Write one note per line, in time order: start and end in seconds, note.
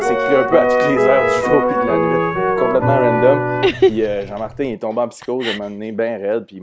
0.00 0.48 A#3
0.00 0.92 F#4
0.00 0.49 C#5
0.00 0.47 F#5
0.49 0.95 B3
0.49 2.33 B4
0.49 0.96 D#5
0.95 1.18 G#3
0.95 1.41 G#4
0.95 1.41 E5
1.18 1.41 A#3
1.41 1.87 B3
1.41 1.87 F#4
1.41 1.64 D#5
1.67 2.80 C#5
1.87 2.33 E3
1.87 2.34 G#4
2.34 2.81 F#3
2.34 2.56 F#4
2.34 2.80 A#4
2.56 2.78 E4
2.78 3.73 B2
2.78 3.70 D4
2.78 3.74 F#4
2.78 3.72 B4